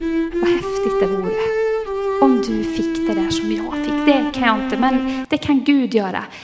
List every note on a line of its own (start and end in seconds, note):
0.00 0.31 E4
0.32 0.61 F4
0.61 1.23 G4
1.23 1.85 A4
1.85 2.47 G4
2.47 3.71 E4
3.71 4.32 D4
4.32 5.25 C4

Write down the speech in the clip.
Vad häftigt det vore. Om du fick det där som jag fick. Det kan jag inte, men det kan Gud göra.